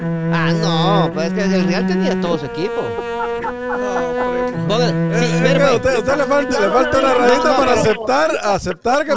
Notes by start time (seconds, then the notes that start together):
0.00 E3
1.12 F#3
2.29 A#3
3.44 B3
4.52 E3
5.68 B3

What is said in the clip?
Ah, no, pues es que el Real tenía todo su equipo. No, primo. Póngale, sí, pues. a usted, le falta, le falta una rayita no, para pero- aceptar, aceptar que No,